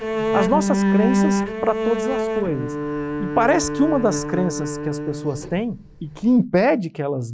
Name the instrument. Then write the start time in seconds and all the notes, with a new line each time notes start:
cello
0.00 A3
0.49 G3
1.47 A3
2.45 D3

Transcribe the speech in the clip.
as nossas crenças para todas as coisas. E parece que uma das crenças que as pessoas têm e que impede que elas